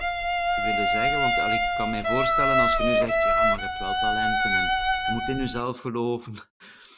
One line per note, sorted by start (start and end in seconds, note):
0.00 2.03 F5
2.03 2.78 E5
2.78 3.03 D#5
3.08 3.57 E5
3.57 5.61 F#5